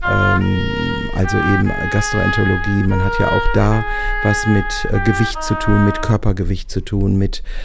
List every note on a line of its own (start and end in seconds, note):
0.01 0.39 F4
0.39 1.21 A#4
1.22 1.63 G4
1.65 2.88 G#4
2.89 3.69 A#4
3.69 4.92 G#4
4.92 5.33 G4
5.33 6.15 D#4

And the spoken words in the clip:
Ähm, also eben Gastroenterologie, man hat ja auch da was mit äh, Gewicht zu tun, mit Körpergewicht zu tun, mit,